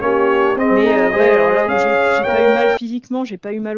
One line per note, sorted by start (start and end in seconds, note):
0.00 0.55 A#3
0.00 0.56 C#4
0.00 0.58 G4
0.00 0.56 C#5
0.55 1.11 C4
0.55 0.84 C4
0.55 1.12 G#4
0.55 1.68 D#5
0.84 1.11 D#4
1.11 1.67 G#3
1.11 2.22 G#4
1.11 1.67 C5
1.67 2.23 C#4
1.67 2.77 C#5
1.67 2.23 F5
2.23 2.77 A#3
2.23 2.77 A#4
2.23 2.77 G5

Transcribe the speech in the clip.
Mais euh, ouais, alors là où j'ai pas eu mal physiquement, j'ai pas eu mal